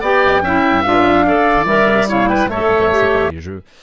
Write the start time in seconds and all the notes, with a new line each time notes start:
0.00 B3 G4 D5 G5
0.41 C#4 E4 E5
0.82 D4 F4 F5
1.26 A4 D5
1.65 G3 A#4 E5
2.08 E4 C#5 F5
2.28 B4 G5
2.47 A3 A4 C#5 E5
2.91 G4